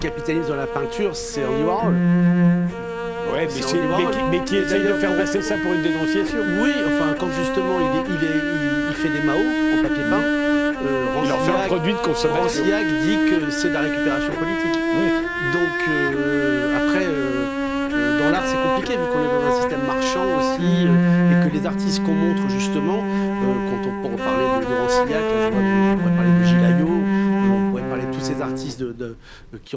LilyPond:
\new Staff \with { instrumentName = "cello" } { \time 4/4 \tempo 4 = 67 ais4. a8 f4 ais4 | c'4 d'4 dis'4 d'4 | c'4 d'4 dis'4 d'4 | c'4 ais4 dis'4 d'4 |
e'4 f'4 d'4 cis'4 | d'8 c'8 b4 c'4 f4 | g2. c'8 b8 | a8 g8 f4 g4 c4 | }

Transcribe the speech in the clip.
capitalisme dans la peinture, c'est Andy Warhol. Ouais, mais, qui essaye de faire passer ça pour une dénonciation. Oui, enfin, quand justement il, est, il, est, il, fait des Mao en papier peint. Mmh. Euh, il en fait un produit de consommation. Ranciac dit que c'est de la récupération politique. Oui. Donc, euh, après, euh, dans l'art, c'est compliqué vu qu'on est dans un système marchand aussi euh, et que les artistes qu'on montre justement, euh, quand on pourrait parler de, Rancillac, là je vois on pourrait parler de Gilles Ayot, on pourrait parler de tous ces artistes qui